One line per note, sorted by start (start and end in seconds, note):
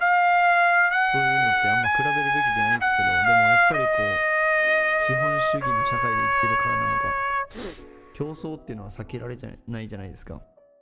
0.00 0.91 F5
0.91 1.83 F#5
1.83 2.77 G#5
2.80 3.25 F#5
3.25 3.72 F5
3.73 5.60 D#5
5.61 7.48 C#5